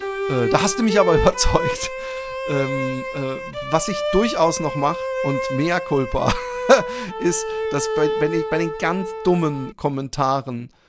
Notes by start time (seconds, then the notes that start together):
0.00 G4
0.87 A4
1.32 B4
1.76 C5
3.53 D5
4.40 C5
6.19 B4
7.07 A4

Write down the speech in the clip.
äh, da hast du mich aber überzeugt. Ähm, äh, was ich durchaus noch mache und mehr Culpa ist, dass bei, wenn ich bei den ganz dummen Kommentaren,